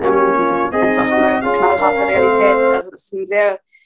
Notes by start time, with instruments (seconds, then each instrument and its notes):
0.00 tuba A#3, trombone C#4, horn G4, trumpet C#5
0.36 horn F4
0.71 tuba C4, horn D#4, trombone G#4, trumpet D#5
1.10 trombone F#4
1.41 tuba C#4, trombone F4, horn G#4, trumpet F5
1.78 trombone D4, horn A#4
1.94 trombone C#4
2.12 tuba A3, trombone C4, horn C5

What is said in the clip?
Ähm, das ist einfach eine knallharte Realität. Also das ist ein sehr,